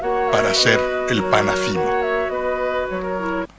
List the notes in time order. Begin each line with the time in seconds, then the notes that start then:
0.00 A#3 F#4 C#5 F#5
0.28 E5
0.54 B3 B4 D#5
1.14 F#3 A#4 C#5
1.72 A#3 C#5 F#5
2.02 E5
2.28 B3 B4 D#5
2.89 F#3 C#5
3.02 A#4
3.18 E4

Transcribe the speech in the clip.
para hacer el panacimo.